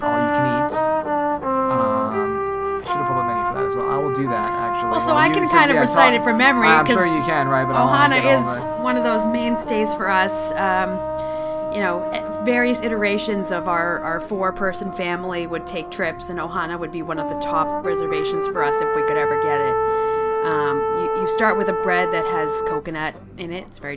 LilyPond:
\new Staff \with { instrumentName = "trombone" } { \time 4/4 \tempo 4 = 84 d'4 dis'8 d'8 c'4 g'4 | f'4 g'4 f'2 | d'4 f'2. | dis'4. d'8 dis'2~ |
dis'1 | f'1 | d'4 g'4 a'2~ | a'1 | }